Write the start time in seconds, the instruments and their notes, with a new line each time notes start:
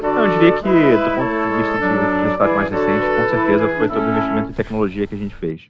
0.00 bassoon D3, clarinet F#4, oboe A4, flute D5
0.60 bassoon G#3, clarinet E4, oboe B4, flute E5
1.18 bassoon A3, oboe A4, flute C#5
1.48 bassoon G#3
1.77 bassoon F#3, clarinet D4, flute D5
2.40 bassoon E3, clarinet E4, oboe G#4
2.70 bassoon D3, clarinet F#4, oboe A4, flute C#5
2.99 flute B4
3.28 bassoon E3, clarinet E4
3.57 oboe G#4
3.75 clarinet D4
3.88 bassoon A2, clarinet C#4, oboe E4, flute A4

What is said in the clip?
Eu diria que, do ponto de vista de, dos resultados mais recentes, com certeza foi todo o investimento em tecnologia que a gente fez.